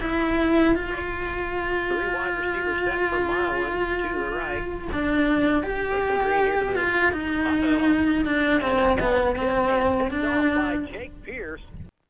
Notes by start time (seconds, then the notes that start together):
0.00 E4
0.75 F4
4.92 D4
5.62 G4
6.75 F4
7.12 D#4
8.25 D4
8.60 C4
9.00 B3
9.36 C4
10.10 D4